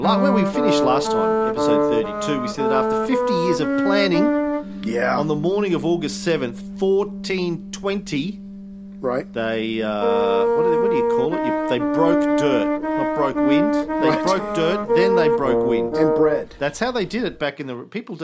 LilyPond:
\new Staff \with { instrumentName = "bassoon" } { \time 4/4 \tempo 4 = 117 g4 d4 a4 d4 | gis4 a4 b4 cis'4 | d'4 g2.~ | g1~ |
g2.~ g8 ais8~ | ais2 dis'4 d'4~ | d'4 dis'4 d'4 dis'4 | gis4 ais4 ais,4 dis4 | }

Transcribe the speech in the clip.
Like where we finished last time, episode 32, we said that after 50 years of planning, Yeah. on the morning of August 7th, 1420, right. they, uh, what, do they, what do you call it? You, they broke dirt, not broke wind. They Right. broke dirt, then they broke wind. And bread. That's how they did it back in the people.